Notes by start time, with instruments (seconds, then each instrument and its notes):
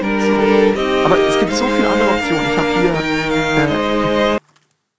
0.00 cello G3, viola D4, violin A#4
0.39 violin A4
0.73 cello C4, viola D#4, violin G4 D#5
1.11 cello A#3
1.47 cello G#3, violin C5 F5
2.20 cello A#3, viola D4, violin A#4
2.93 cello D#3, viola D#4, violin G5
3.29 violin F5
3.67 cello G#3, violin C5 D#5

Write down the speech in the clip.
So. Aber es gibt so viele andere Optionen. Ich habe hier äh,